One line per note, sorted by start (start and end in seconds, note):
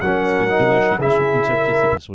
0.00 0.98 F#3
0.00 0.49 C#4
0.00 0.98 A#4
0.00 0.98 F#5
0.49 0.98 D#4
0.98 1.97 C#3
0.98 1.97 E4
0.98 1.47 G#4
0.98 1.97 E5
1.49 1.97 A#4